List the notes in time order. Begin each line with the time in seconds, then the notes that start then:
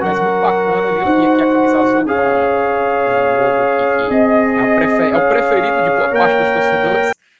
0.00 F#3 F#4 A#4 F#5
1.05 D#4 C5
2.04 C#4 G#4 C#5 F5
4.09 C4 D#5
5.11 C#4 C#5 F5
6.11 A#3 A#4 G5